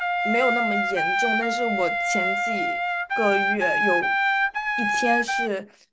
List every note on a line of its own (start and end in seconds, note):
0.00 0.95 F5
0.95 1.42 G5
1.42 3.08 F5
3.09 3.57 G5
3.59 4.02 G#5
4.02 4.49 G5
4.54 5.25 G#5
5.27 5.48 G5